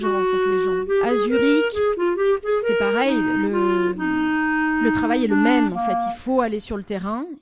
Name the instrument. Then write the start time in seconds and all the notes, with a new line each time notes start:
clarinet
0.00 F#4
0.86 G4
1.06 G#4
1.29 A#4
1.72 G#4
1.96 F4
2.16 G4
2.42 G#4
2.62 A#4
3.04 D#4
3.50 F4
3.96 D#4
5.26 D4
5.71 A#3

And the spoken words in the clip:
je rencontre les gens. À Zurich, c'est pareil, le, le travail est le même en fait. Il faut aller sur le terrain,